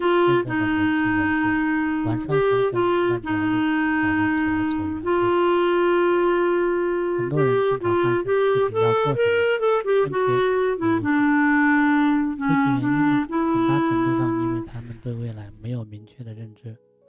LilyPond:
\new Staff \with { instrumentName = "clarinet" } { \time 4/4 \tempo 4 = 131 f'4 dis'2.~ | dis'4 g'4 f'4 dis'4~ | dis'2. f'4~ | f'1 |
g'4 f'4 g'4 a'4 | ais'4 a'8 g'8 fis'4. e'8 | d'2. cis'4 | d'4 e'2. | }